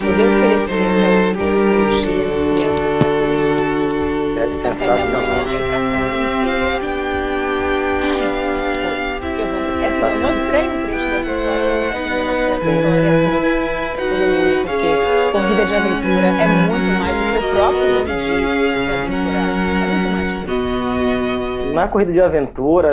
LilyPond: <<
  \new Staff \with { instrumentName = "violin" } { \time 4/4 \tempo 4 = 88 ais'4 c''4 ais'4 a'4~ | a'2. f''4 | e''4. f''8 g''2 | f''4. e''2~ e''8 |
g''8 fis''2 gis''4.~ | gis''8 fis''4 f''4 fis''4 gis''8~ | gis''8 fis''8 f''8 dis''4 f''4. | fis''2 dis''2 | }
  \new Staff \with { instrumentName = "violin" } { \time 4/4 g'4 a'4 g'4 fis'4~ | fis'2. g'4~ | g'1~ | g'1~ |
g'8 c''4 b'2~ b'8~ | b'4. cis''2 b'8~ | b'8 ais'2 gis'4. | ais'2 fis'2 | }
  \new Staff \with { instrumentName = "viola" } { \time 4/4 d'4 dis'4 d'2~ | d'1 | c'2 d'2~ | d'4. e'2~ e'8~ |
e'4. dis'4 e'4.~ | e'8 fis'4 gis'4 cis'4.~ | cis'4. fis'4 cis'4.~ | cis'2 b2 | }
  \new Staff \with { instrumentName = "cello" } { \time 4/4 g4 fis4 g4 d4~ | d2. b,4 | c4 c'4 b2~ | b4. c'2~ c'8 |
b8 a4 b4 e4 e'8~ | e'8 dis'4 cis'8 b8 ais8 gis8 fis8 | f8 fis8 gis8 ais8 b8 cis'4 cis8 | fis2 b,2 | }
>>